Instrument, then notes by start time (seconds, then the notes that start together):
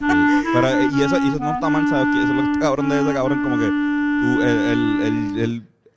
clarinet
0.00 D4
0.43 E4
0.68 D4
0.90 C#4
1.37 B3
1.60 D4
2.74 C#4
3.22 D4